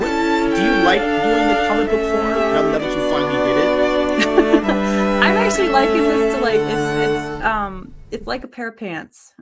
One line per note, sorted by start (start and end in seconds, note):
0.00 0.94 C#4
0.00 0.96 E4
0.00 2.32 A4
0.00 0.46 A5
0.51 0.97 G5
0.94 1.86 D4
0.94 1.88 D4
0.94 1.86 F5
1.86 2.80 A3
1.86 2.80 C#4
1.86 2.78 E5
2.32 2.79 G4
2.78 4.17 B3
2.78 5.53 D4
2.78 4.64 F#4
2.78 4.63 D5
4.17 4.62 A3
4.62 5.54 G3
4.62 5.57 B4
4.62 6.47 E5
5.53 6.48 A3
5.53 6.46 C#4
5.53 7.42 A4
6.48 7.41 D3
6.48 7.41 A3
6.48 7.41 F#5